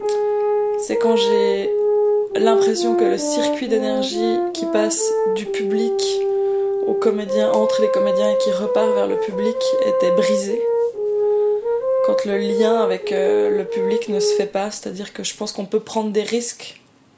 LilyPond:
\new Staff \with { instrumentName = "horn" } { \time 4/4 \tempo 4 = 132 gis'2 ais'4. gis'8~ | gis'4 g'4 f'4 d'4 | c'4 f'4 e'4 a'4 | g'1 |
c''2. b'4 | a'8 b'8 c''2 ais'4 | gis'4. ais'8 c''4 ais'4~ | ais'8 gis'4. ais'4 gis'4 | }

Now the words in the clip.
c'est quand j'ai l'impression que le circuit d'énergie qui passe du public aux comédiens, entre les comédiens et qui repart vers le public était brisé. Quand le lien avec euh, le public ne se fait pas, c'est-à-dire que je pense qu'on peut prendre des risques